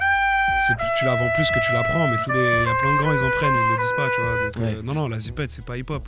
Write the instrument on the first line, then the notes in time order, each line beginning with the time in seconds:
trumpet
0.00 G5
0.78 E5
2.28 D5
2.65 C5
3.04 B4
3.42 C5
3.77 B4